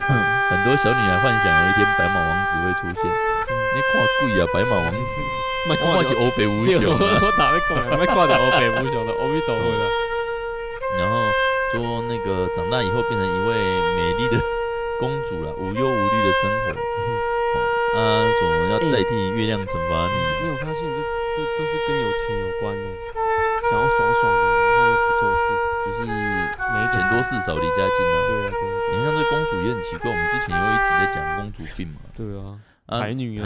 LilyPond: \new Staff \with { instrumentName = "oboe" } { \time 4/4 \tempo 4 = 61 g'2. a'8 c''8~ | c''8 b'8 c''2 d''4 | c''4 ais'2 c''4 | ais'1 |
c''4 ais'2. | c''4 ais'2~ ais'8 a'8 | ais'2~ ais'8 gis'8 fis'4 | b'4 ais'4. gis'8 g'4 | }